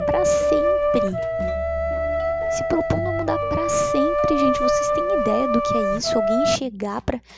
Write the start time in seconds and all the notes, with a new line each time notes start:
0.00 D5
1.12 E5
3.26 D5
6.03 E5